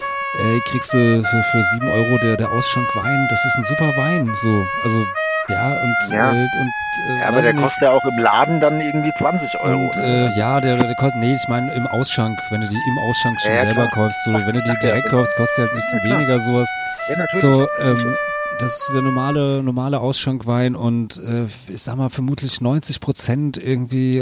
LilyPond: \new Staff \with { instrumentName = "trumpet" } { \time 4/4 \tempo 4 = 99 cis''4. dis''8 f''4 dis''4 | cis''4 f''4 dis''4 cis''4~ | cis''8 dis''8 f''4 g''4 gis''4~ | gis''8 fis''8 f''2.~ |
f''1 | fis''4 a''4 gis''4 fis''4 | e''4 d''4 e''4 fis''4 | e''4 d''2 cis''4 | }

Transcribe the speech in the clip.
äh, kriegst du für, für sieben Euro der, der Ausschank Wein, das ist ein super Wein, so, also, ja, und, Ja. Äh, und, äh, Ja, aber der nicht. kostet ja auch im Laden dann irgendwie 20 Euro. Und ne? äh, ja, der, der kostet, nee, ich meine im Ausschank, wenn du die im Ausschank schon Ja, selber klar. kaufst, so, wenn du die direkt kaufst, kostet halt ein bisschen weniger sowas. Ja, natürlich. So, ähm, das ist der normale, normale Ausschenkwein und äh, ich sag mal vermutlich 90 Prozent irgendwie